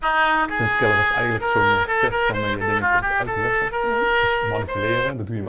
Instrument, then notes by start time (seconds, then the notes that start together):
oboe
0.01 D#4
0.48 G#4
1.40 A#4
1.87 A4
2.11 A#4
2.33 C5
2.59 A4
2.81 F4
3.01 G4
3.26 A4
3.71 A#4
4.67 C5